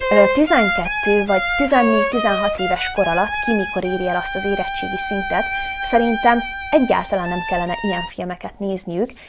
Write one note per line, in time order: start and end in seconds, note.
0.00 0.42 C5
0.46 0.84 F5
0.84 1.27 G#5
1.27 1.70 F5
1.70 2.13 C#5
2.13 2.55 D#5
2.58 2.75 F5
2.75 2.96 F#5
2.96 3.81 G#5
3.84 7.23 G5
7.23 7.66 A5
7.67 8.09 A#5